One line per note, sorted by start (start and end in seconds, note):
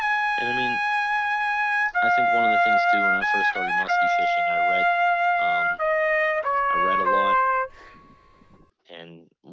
0.00 1.91 G#5
1.93 3.21 F5
3.21 3.53 G#5
3.54 3.68 F#5
3.68 3.84 G#5
3.87 5.78 F5
5.78 6.42 D#5
6.43 7.05 C#5
7.05 7.69 C5